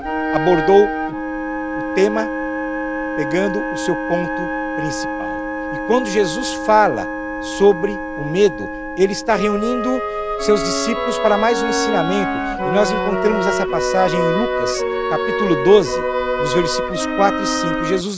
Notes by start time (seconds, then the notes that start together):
0.00 D#4 A#4 G5
1.11 G#3 C5 G#5
9.28 G#4 D#5
10.37 C#4 C#5 E5
10.92 B3
11.45 A#3 C#4 F#5
12.06 G#3
12.57 F#3 F#4 B4
13.10 A#4 E5
13.65 B3 B4 D#5
14.73 A#3 C#5
15.84 B3 B4 D#5
16.91 C4 D#4 D#5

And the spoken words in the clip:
abordou o o tema pegando o seu ponto principal. E quando Jesus fala sobre o medo, ele está reunindo seus discípulos para mais um ensinamento. E nós encontramos essa passagem em Lucas, capítulo 12, nos versículos 4 e 5. E Jesus